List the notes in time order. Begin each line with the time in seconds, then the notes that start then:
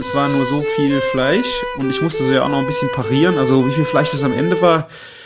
0.01 B4
0.59 A4
0.88 C5
1.20 B4
1.81 G4
2.12 A4
2.41 B4
3.01 A4
3.59 B4
4.17 A4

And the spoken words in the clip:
Es war nur so viel Fleisch und ich musste sie ja auch noch ein bisschen parieren. Also wie viel Fleisch das am Ende war,